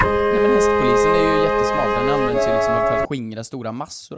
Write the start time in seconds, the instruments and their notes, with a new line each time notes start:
0.00 tuba G#3, cello G#4, flute C5 D#5
2.31 tuba C#4, flute C#5 E5